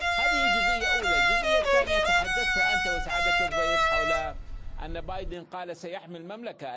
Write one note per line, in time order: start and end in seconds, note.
0.00 0.80 F5
0.80 1.00 F#5
1.03 1.43 F5
1.43 1.63 D#5
1.64 1.84 C#5
1.87 2.05 D#5
2.05 2.24 F5
2.24 3.06 F#5
3.09 3.50 F5
3.50 4.33 E5